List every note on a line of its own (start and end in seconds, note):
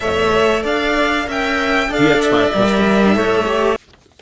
0.00 0.64 A3
0.00 1.25 A4
0.00 0.62 C#5
0.00 0.62 E5
0.62 1.27 D4
0.62 1.26 D5
0.62 1.28 F5
1.25 1.88 C#4
1.25 1.88 A#4
1.25 1.90 E5
1.25 1.93 G5
1.88 2.51 D4
1.88 2.52 A4
1.88 3.16 D5
1.88 2.21 F5
2.21 3.76 E5
2.53 3.16 G3
2.53 3.14 A#4
3.14 3.76 A3
3.14 3.45 A4
3.14 3.76 C#5
3.46 3.76 G4